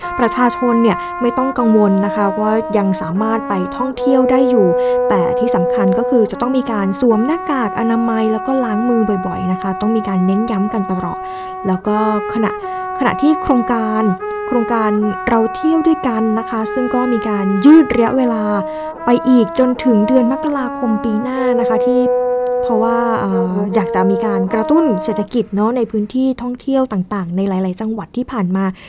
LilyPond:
\new Staff \with { instrumentName = "trombone" } { \time 4/4 \tempo 4 = 76 f'2 dis'2 | cis'4 b2. | cis'4 fis'2.~ | fis'2. gis'4 |
fis'2 gis'4 fis'4~ | fis'4 gis'2 dis'4 | e'4 dis'4 cis'4 b4~ | b4. ais16 gis16 ais4 dis'4 | }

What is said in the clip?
ประชาชนเนี่ยไม่ต้องกังวลนะคะว่ายังสามารถไปท่องเที่ยวได้อยู่แต่ที่สำคัญก็คือจะต้องมีการสวมหน้ากากอนามัย แล้วก็ล้างมือบ่อยๆนะคะ ต้องมีการเน้นย้ำกันตลอดแล้วก็ขณะขณะที่โครงการโครงการเราเที่ยวด้วยกันนะคะ ซึ่งก็มีการยืดระยะเวลาไปอีกจนถึงเดือนมกราคมปีหน้านะคะ ที่เพราะว่าอยากจะมีการกระตุ้นเศรษฐกิจเนาะในพื้นที่ท่องเที่ยวต่างๆ ในหลาย ๆ จังหวัดที่ผ่านมา